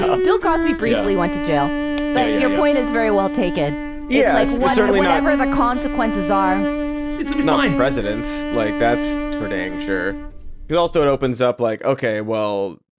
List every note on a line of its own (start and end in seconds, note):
0.00 0.38 F#4
0.42 0.79 E4
0.79 4.21 D4
4.22 4.60 C#4
4.61 4.95 B3
4.95 5.71 C#4
5.74 7.24 D4
7.24 8.00 C#4
8.02 10.30 D4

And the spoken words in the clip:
jail. Bill Cosby briefly went to jail. But yeah, your yeah. point is very well taken. yeah, it's like what, certainly whatever the consequences are. It's gonna be not, not fine. presidents. Like that's for dang sure. Because also it opens up like, okay, well,